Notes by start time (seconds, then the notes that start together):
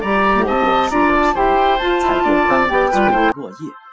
0.00 G3 G4 D5 A#5
0.47 C4 D#5 A5
0.89 D4 F4 D5 A#5
1.15 A5
1.34 E4 G4 C5 G5
1.78 F4 A5
2.02 E4
2.23 D4 D5
2.48 C4
2.68 B3 G4 G5
2.90 G3 F4 B4
3.11 A3 E4 C5